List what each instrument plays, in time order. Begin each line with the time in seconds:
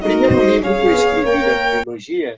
0.00 tuba D#4, viola F#4, violin A#4 D#5
0.30 violin C5
0.60 tuba C#4, viola G#4, violin C#5 F5
0.91 tuba B3
1.23 tuba A#3, viola A#4, violin G5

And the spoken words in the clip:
primeiro livro que eu escrevi da trilogia